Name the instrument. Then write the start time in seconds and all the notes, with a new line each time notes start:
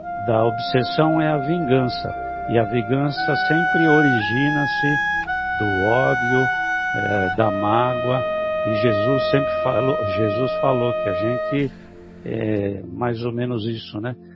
clarinet
0.00 F5
3.15 F#5
4.20 G#5
5.25 F#5
7.37 D#5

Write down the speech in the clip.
da obsessão é a vingança. E a vingança sempre origina-se do ódio, é, da mágoa. E Jesus sempre falou, Jesus falou que a gente é mais ou menos isso, né?